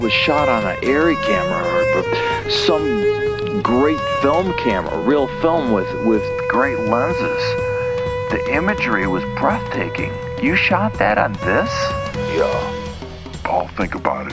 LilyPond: \new Staff \with { instrumentName = "violin" } { \time 4/4 \tempo 4 = 148 c''2 cis''2 | c''4 ais'4 gis'2~ | gis'4 cis''2 ais'4 | b'1~ |
b'1~ | b'1~ | b'1 | cis''2 b'2 | }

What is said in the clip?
was shot on an ARRI camera or some great film camera, real film with, with great lenses. The imagery was breathtaking. You shot that on this? Yeah. Paul, think about